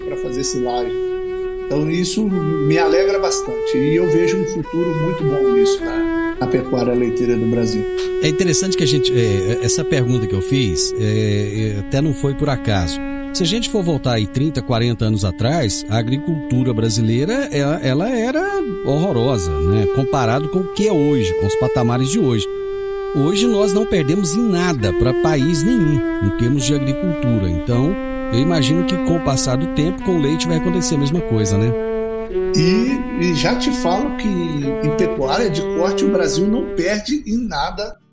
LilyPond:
\new Staff \with { instrumentName = "viola" } { \time 4/4 \tempo 4 = 52 fis'2 g'4 a'4 | b'8 g'8 e'8 fis'16 g'16 fis'2~ | fis'2 cis'2~ | cis'4 d'2. |
g'2 a'4 g'4~ | g'4. f'8 e'4 d'4 | c'2 b4 a4 | fis8 b4. a8 g4. | }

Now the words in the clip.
para fazer silagem. Então, isso me alegra bastante. E eu vejo um futuro muito bom nisso na, na pecuária leiteira do Brasil. É interessante que a gente. É, essa pergunta que eu fiz é, até não foi por acaso. Se a gente for voltar aí 30, 40 anos atrás, a agricultura brasileira ela, ela era horrorosa, né? Comparado com o que é hoje, com os patamares de hoje. Hoje nós não perdemos em nada para país nenhum em termos de agricultura. Então, eu imagino que com o passar do tempo, com o leite vai acontecer a mesma coisa, né? E, e, já te falo que em pecuária de corte o Brasil não perde em nada